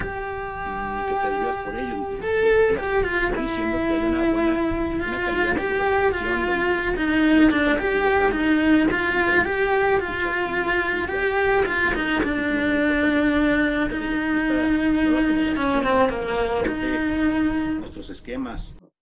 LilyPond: \new Staff \with { instrumentName = "cello" } { \time 4/4 \tempo 4 = 108 g'1 | a'4 g'8 f'8 e'2~ | e'4 f'4 g'4 f'4~ | f'8 dis'4 d'8 g'4 dis'4 |
f'4 g'4 f'2 | g'4 f'8 dis'8 d'2~ | d'4 dis'2. | cis'8 c'8 ais4 dis'2 | }